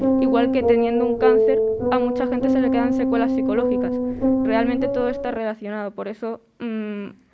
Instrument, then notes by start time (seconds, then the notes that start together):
tuba
0.00 C4
0.61 A#3
1.18 A3
1.79 B3
2.40 C4
3.55 B3
4.20 C4
4.79 C#4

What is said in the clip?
Igual que teniendo un cáncer, a mucha gente se le quedan secuelas psicológicas. Realmente todo está relacionado, por eso mm,